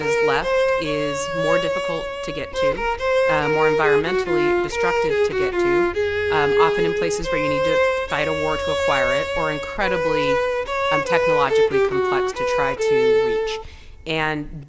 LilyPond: \new Staff \with { instrumentName = "violin" } { \time 4/4 \tempo 4 = 141 ais'4 c''4 cis''2~ | cis''2 c''8 ais'8 c''4 | ais'4 gis'8 fis'8 f'4 ais'4 | gis'8 fis'8 f'4 gis'2~ |
gis'4 c''2 cis''4~ | cis''2. b'4~ | b'4 cis''4 b'4 a'8 g'8 | fis'4 b'4 a'2 | }